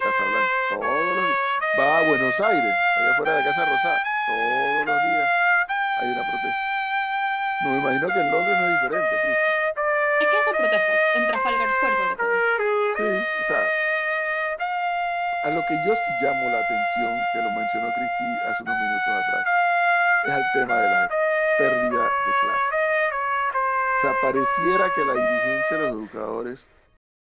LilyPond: \new Staff \with { instrumentName = "trumpet" } { \time 4/4 \tempo 4 = 74 c''4 cis''4 dis''4 f''4 | g''4 gis''4 f''4 g''4~ | g''2 f''4 dis''4 | d''4 dis''4 c''4 ais'8 gis'8 |
dis''2 f''2~ | f''2. fis''4 | f''4 fis''8 f''8 dis''4 cis''4 | dis''8 cis''8 c''4 cis''4 dis''4 | }